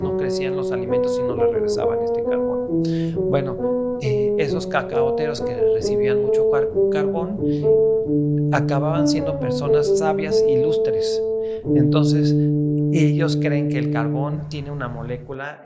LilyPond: \new Staff \with { instrumentName = "tuba" } { \time 4/4 \tempo 4 = 134 fis2 b4 ais8 gis8 | ais4 b4 e4 fis4 | b4 gis4 fis4 ais4 | b8 a8 gis4 a4 g4 |
fis8 d8 a4 d2 | d'8 cis'8 b8 a8 g4 a4~ | a2 d2~ | d1 | }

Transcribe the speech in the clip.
no crecían los alimentos y no les regresaban este carbón. Bueno, eh, esos cacaoteros que recibían mucho carbón acababan siendo personas sabias, ilustres. Entonces, ellos creen que el carbón tiene una molécula